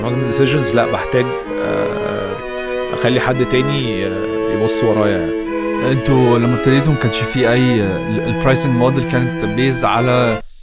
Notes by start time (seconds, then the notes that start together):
0.00 C#3 F4 G#4 C#5
0.49 C#4
0.72 B3
0.98 A#3 G4 A#4
1.43 G#3 D#4 G#4 B4
1.93 B4 D#5
2.15 A#3
2.39 B3 F#4
2.87 A3
3.31 G#3 E4 E5
3.81 A3 A4 C#5
5.44 G#3 B4
5.92 A3 A4 C#5
6.16 B3 D#5
6.40 C#4 G#4 E5
6.64 B3
6.87 A3 C#5 F#5
7.34 B3 D#4 B4
7.80 E3 E4 G#5
9.01 G5
9.94 A3 C5 F5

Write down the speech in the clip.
معظم ال decisions لا بحتاج آه أخلي حد تاني آه يبص ورايا يعني. أنتوا لما ابتديتوا ما كانش فيه أي ال pricing model كانت based على